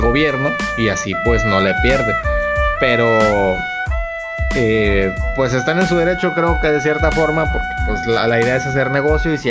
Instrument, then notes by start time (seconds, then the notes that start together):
trumpet
0.00 D5
1.11 E5
1.66 F#5
1.94 E5
2.23 D5
2.76 E5
3.32 F#5
3.89 E5
5.56 F#5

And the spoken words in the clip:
gobierno y así pues no le pierde. Pero eh, pues están en su derecho creo que de cierta forma porque pues la, idea es hacer negocio y si